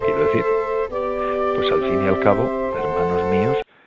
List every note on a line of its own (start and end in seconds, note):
0.00 0.89 A3
0.00 0.90 A4
0.00 0.89 C5
0.00 0.89 E5
0.89 1.79 B3
0.89 2.71 G4
0.89 2.27 D5
0.89 1.80 D5
1.79 2.70 C4
1.79 2.71 E5
2.27 3.62 C5
2.71 3.62 A3
2.71 3.62 A4
2.71 3.62 F#5